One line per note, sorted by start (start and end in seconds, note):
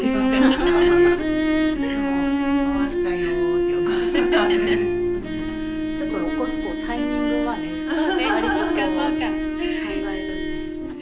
0.00 0.58 C4
0.60 1.18 F4
1.18 1.75 D#4
1.75 2.91 C#4
2.91 5.22 F4
5.22 6.95 D#4
6.95 7.52 D4
7.52 10.95 D#4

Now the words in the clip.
で3秒ぐらいでいつも 終わったよーって怒られる。ちょっと起こすこうタイミングはねそうね。割とこそうかそうか。考えるね。